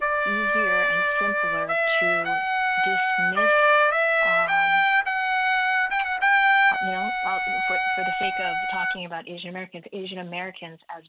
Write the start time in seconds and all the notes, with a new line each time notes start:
0.01 D5
1.68 E5
2.24 F#5
3.35 D5
3.91 E5
4.48 G5
5.05 F#5
5.90 G5
6.05 F#5
6.21 G5
6.73 F#5